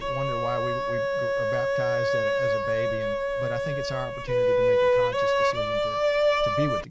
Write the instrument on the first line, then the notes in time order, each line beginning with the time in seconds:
violin
0.00 C#5
4.27 B4
5.12 C#5
5.54 D5